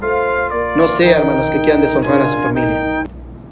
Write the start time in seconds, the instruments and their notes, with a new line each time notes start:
0.00 tuba A3, trombone F4, horn C5, trumpet F5
0.50 tuba A#3, horn A#4, trumpet D5
1.01 tuba D#3, trombone D#4, trumpet G5
1.53 tuba D#4
2.01 tuba D4, trombone F4, trumpet G#5
2.54 trombone D#4, tuba D#4, trumpet G5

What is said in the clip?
No sea, hermanos, que quieran deshonrar a su familia,